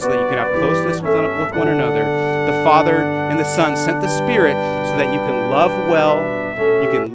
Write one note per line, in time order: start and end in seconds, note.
0.00 0.52 B3
0.00 0.51 F#4
0.00 1.01 B4
0.00 1.01 D5
0.52 1.03 E3
0.52 1.01 G4
1.01 1.55 A3
1.01 1.51 C#4
1.01 4.04 A4
1.01 1.52 E5
1.52 4.07 D3
1.52 6.56 D4
1.52 4.04 F#5
4.04 6.57 G3
4.04 6.56 B4
4.04 6.05 G5
6.06 7.07 E5
6.56 7.07 A3
6.56 7.07 C#4
6.56 6.81 A4
6.81 7.06 G4